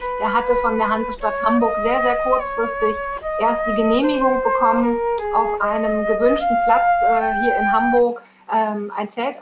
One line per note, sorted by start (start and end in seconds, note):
0.00 1.17 B4
1.20 1.59 C#5
1.59 2.39 D#5
2.39 3.19 C#5
3.21 4.01 D#5
4.02 4.82 C5
4.82 5.18 A#4
5.18 5.58 G#4
5.60 6.40 D#5
6.40 7.20 F5
7.20 8.00 G5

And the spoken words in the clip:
der hatte von der Hansestadt Hamburg sehr, sehr kurzfristig erst die Genehmigung bekommen, auf einem gewünschten Platz äh, hier in Hamburg ähm, ein Zelt